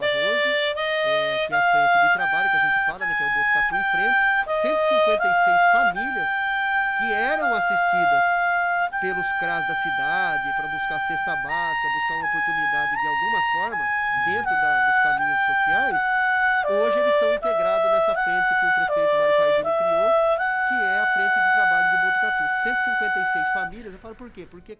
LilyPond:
\new Staff \with { instrumentName = "clarinet" } { \time 4/4 \tempo 4 = 81 d''4 dis''4 f''4 g''4 | gis''4 g''4 dis''4 f''4 | g''2 f''2 | g''2.~ g''8 ais''8~ |
ais''8 gis''4 ais''4 gis''4 fis''8~ | fis''8 g''4 fis''4 d''4 e''8~ | e''8 fis''4 d''4 e''4 fis''8~ | fis''1 | }